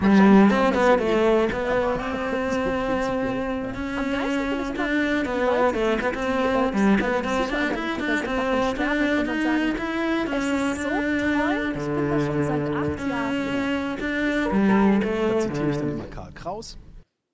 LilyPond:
\new Staff \with { instrumentName = "cello" } { \time 4/4 \tempo 4 = 120 g4 c'8 b8 a4 b4 | c'2.~ c'8 cis'8~ | cis'4. d'4 b4 a8 | b16 c'4~ c'16 g8 b8 c'8 d'8 e'8 |
d'8 c'4 d'4 dis'4 e'8~ | e'8 cis'4 d'2 d8~ | d2 cis'2 | d'4 g4 a4 d4 | }